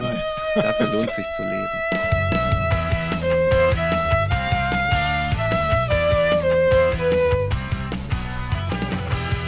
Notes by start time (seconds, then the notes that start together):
0.00 D#5
1.08 E5
3.21 C5
3.75 E5
4.28 F5
5.37 E5
5.88 D5
6.42 C5
6.98 B4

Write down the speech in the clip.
rot-weiß. dafür lohnt sich zu leben.